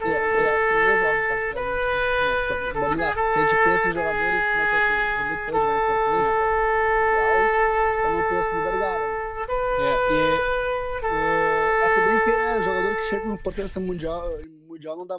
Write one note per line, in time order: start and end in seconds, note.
0.00 1.55 A4
1.55 2.73 B4
2.75 2.94 A4
2.97 3.15 G#4
3.15 3.94 A4
3.94 5.52 G#4
5.52 9.47 A4
9.48 11.02 B4
11.02 13.39 A4